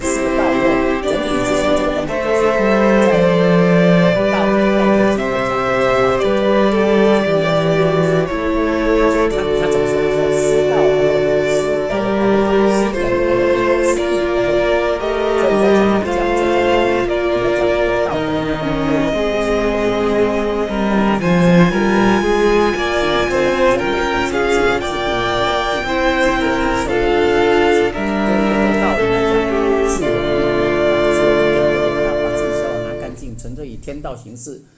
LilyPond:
<<
  \new Staff \with { instrumentName = "violin" } { \time 4/4 \tempo 4 = 58 c''4 d''4 e''4 d''4~ | d''4 e''4 d''2 | cis''4 d''2.~ | d''8 c''4 d''4 dis''4 f''8~ |
f''8 d''4 dis''2~ dis''8~ | dis''8 gis''2~ gis''8 g''8 f''8 | g''2 f''4 e''4~ | e''4 d''2. | }
  \new Staff \with { instrumentName = "violin" } { \time 4/4 g'2 c''2 | b'4 c''4 b'8 a'8 g'4 | a'2.~ a'8 ais'8~ | ais'8 c''4 ais'2 c''8~ |
c''8 ais'2 gis'4. | ais'8 c''8 ais'8 gis'8 d''8 c''8 ais'8 gis'8 | d''4 c''8 ais'8 a'4 ais'4 | a'8 g'8 f'2. | }
  \new Staff \with { instrumentName = "viola" } { \time 4/4 e'4 d'4 a'2 | g'2.~ g'8 fis'8 | e'4 fis'2~ fis'8 g'8~ | g'8 f'2 g'4 f'8~ |
f'4. dis'8 cis'8 c'4.~ | c'8 f'2.~ f'8~ | f'4 e'4 f'4 d'4 | cis'4 a2. | }
  \new Staff \with { instrumentName = "cello" } { \time 4/4 c'4 b4 a8 g8 f4 | g4 c4 g4 e4 | a4 d2~ d8 g8~ | g8 a4 ais4 a8 g8 a8~ |
a8 ais4 dis4 gis4. | g8 f8 g8 gis8 ais8 c'8 cis'4 | ais4 c'4 d'4 g4 | a4 d2. | }
>>